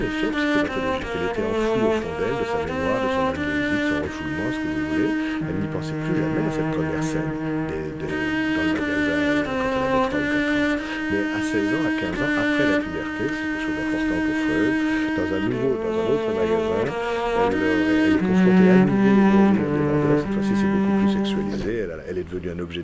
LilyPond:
\new Staff \with { instrumentName = "cello" } { \time 4/4 \tempo 4 = 89 dis'8 d'8 c'8 ais8 a4 ais4 | c'4 d'4 dis'2 | dis1 | dis'4 d'4 c'4 d'4 |
dis'2 d'4 dis'4~ | dis'2. a4~ | a4 ais4 dis'4 fis4 | g4 d4 g2 | }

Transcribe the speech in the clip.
effet psychopathologique. Elle était enfouie au fond d'elle, de sa mémoire, de son amnésie, de son refoulement, ce que vous voulez. Elle n'y pensait plus jamais à cette première scène dans le magasin euh, quand elle avait 3 ou 4 ans. Mais à 16 ans, à 15 ans, après la puberté, c'est quelque chose d'important pour Freud, dans un nouveau, dans un autre magasin, elle, est confrontée à nouveau au rire des vendeurs. Cette fois-ci, c'est beaucoup plus sexualisé. Elle, est devenue un objet